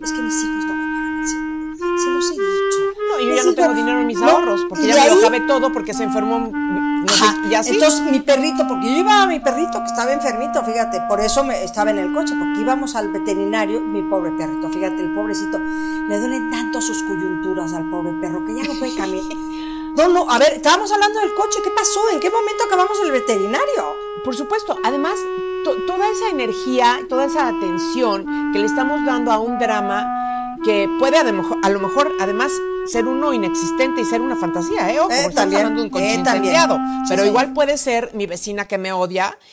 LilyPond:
\new Staff \with { instrumentName = "clarinet" } { \time 4/4 \tempo 4 = 51 dis'4. f'8 g'8 gis'8 d'8 f'8 | dis'4 c'8 d'8 dis'8 d'8 c'4 | ais2 d'4 dis'4~ | dis'1~ |
dis'2 gis'2~ | gis'4 fis'2 e'4 | d'4 b4 e'4 fis'4 | e'2 d'8 c'4. | }